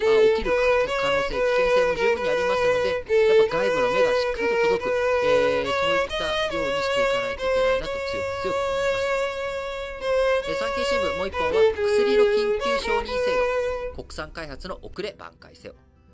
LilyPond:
\new Staff \with { instrumentName = "violin" } { \time 4/4 \tempo 4 = 138 a'4 b'4 cis''4 b'4~ | b'8 ais'8 b'2 a'4 | b'2 ais'4 b'4~ | b'4 cis''4 dis''4 cis''4~ |
cis''4 c''4 cis''2~ | cis''2. c''4 | cis''2 b'8 a'8 gis'4~ | gis'4 cis''8 ais'8 b'2 | }